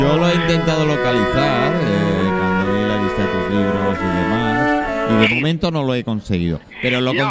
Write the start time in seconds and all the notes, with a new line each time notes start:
0.00 E3 G#4 B4 E5
0.87 B3 F#4 D#5
1.30 G#3 E4 E5
1.51 F#4
1.74 E3 G#4 C#5
2.21 F#3 F#4 A#4
2.61 B3 B4 D#5
3.07 A3
3.51 G#3 B3 E5
3.94 C#4 E4 A4
4.40 D4 F#5
4.83 A3 C#4 E5
5.08 B4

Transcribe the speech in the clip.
Yo lo he intentado localizar eh, cuando vi la lista de tus libros y demás, y de momento no lo he conseguido, pero lo No.